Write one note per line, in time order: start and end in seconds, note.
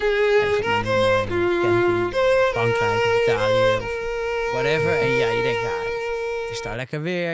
0.00 0.62 G#4
0.62 0.83 A#4
0.84 1.27 C5
1.29 2.12 F4
2.12 2.52 C5
2.52 3.37 A#4
3.37 3.79 C5
3.79 6.75 A#4